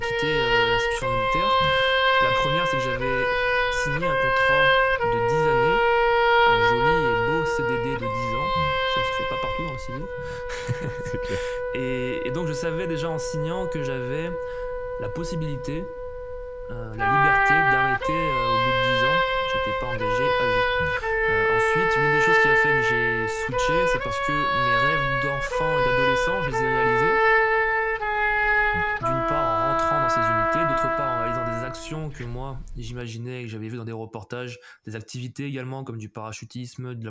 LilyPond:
\new Staff \with { instrumentName = "oboe" } { \time 4/4 \tempo 4 = 60 ais'4 c''2 b'4 | c''4 ais'2. | c''2 b'2~ | b'1~ |
b'4 g'4 c''2 | b'4 a'2~ a'8 b'8 | cis''4. b'4 a'4. | gis'4 e'2. | }